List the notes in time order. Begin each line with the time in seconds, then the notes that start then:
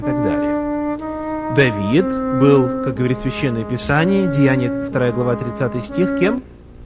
0.00 D4
0.98 D#4
1.96 C4
2.94 G#3
3.93 C#4
4.90 G#3
5.87 C#4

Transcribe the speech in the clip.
и так далее– Давид был, как говорит Священное Писание, Деяние 2 глава 30 стих, кем?